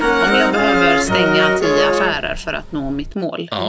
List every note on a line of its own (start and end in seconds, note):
0.00 0.27 A#3
0.00 0.28 C#4
0.00 0.53 A#4
0.00 0.51 F#5
0.29 0.54 C4
0.29 0.54 D#4
0.51 1.07 C#4
0.51 1.07 F4
0.51 1.07 G#4
0.51 1.05 F5
1.07 1.60 F#3
1.07 1.60 F#4
1.07 1.61 A#4
1.07 1.60 D#5
1.60 2.14 G#3
1.60 2.13 F4
1.60 2.14 G#4
1.60 2.14 C#5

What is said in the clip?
Om jag behöver stänga tio affärer för att nå mitt mål, ja.